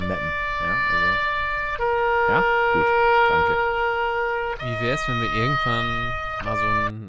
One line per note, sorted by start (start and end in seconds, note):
0.00 1.79 D5
1.79 4.56 A#4
4.59 6.43 D#5
6.44 6.90 D5